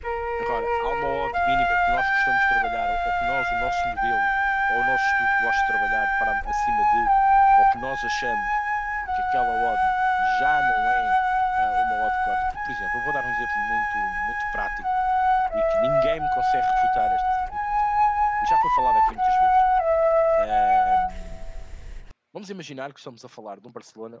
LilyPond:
\new Staff \with { instrumentName = "flute" } { \time 4/4 \tempo 4 = 91 ais'2 f''4 g''4 | f''2 g''2~ | g''4.~ g''16 gis''4 g''4 gis''16~ | gis''4.~ gis''16 fis''2~ fis''16~ |
fis''2. gis''4~ | gis''2~ gis''8 fis''4 e''8~ | e''8 fis''2 gis''4. | a''16 b''16 a''8 fis''4 e''4 fis''4 | }